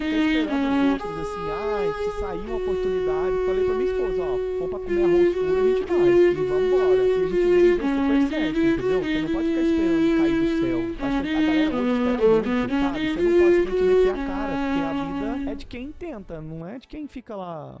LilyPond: \new Staff \with { instrumentName = "viola" } { \time 4/4 \tempo 4 = 123 dis'4 cis'4 gis'2~ | gis'4 fis'2.~ | fis'2 f'4 fis'4 | f'4 fis'2 f'4 |
cis'4 dis'8 e'8 fis'8 dis'8 e'4~ | e'2~ e'8 cis'8 dis'4 | b4 a8 b8 cis'8 dis'8 f'4 | fis'4 cis'2. | }